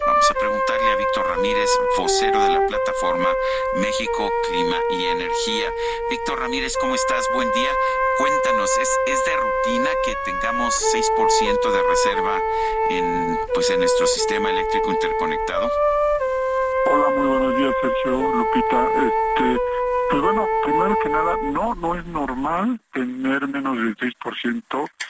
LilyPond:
\new Staff \with { instrumentName = "flute" } { \time 4/4 \tempo 4 = 89 d''8 c''4. b'4 g'4 | c''2 ais'2~ | ais'2 c''2~ | c''2. cis''4 |
a'4 b'4 a'2 | b'4 a'2 d''4 | c''2. a'4~ | a'4 b'4 a'2 | }